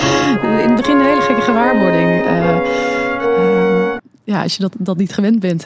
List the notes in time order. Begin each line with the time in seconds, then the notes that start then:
0.00 C#3 C#4 F4 G#4
0.39 D#4 F#4
0.80 C#4 F4 G#4 C#5
1.59 C4 D#4 D#5
2.40 B3 C#4 F5
3.19 A#3 A#4 F#5